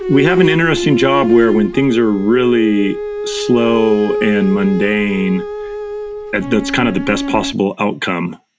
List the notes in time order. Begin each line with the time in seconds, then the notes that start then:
0.00 F#4
0.60 F4
1.73 G#4
6.39 C#4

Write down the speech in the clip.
We have an interesting job where when things are really slow and mundane, that's kind of the best possible outcome